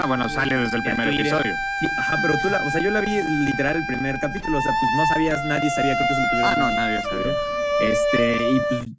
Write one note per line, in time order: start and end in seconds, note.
0.00 4.41 G5
4.43 5.30 A5
5.30 7.04 F5
7.04 8.81 D5